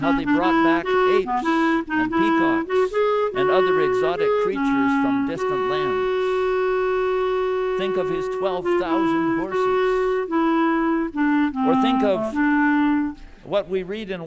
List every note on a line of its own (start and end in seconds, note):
0.00 0.21 C#4
0.24 0.40 D4
0.40 0.81 E4
0.81 1.23 F#4
1.23 1.42 B3
1.42 1.83 E4
1.87 2.08 D#4
2.08 2.66 E4
2.66 2.86 F#4
2.90 3.31 G#4
3.31 4.13 F#4
4.14 4.51 G#4
4.51 5.33 C#4
5.35 8.62 F#4
8.62 8.83 F4
8.85 9.46 E4
9.48 10.27 F#4
10.27 11.09 E4
11.13 11.51 D4
11.51 12.11 C4
12.11 12.31 A3
12.31 13.14 D4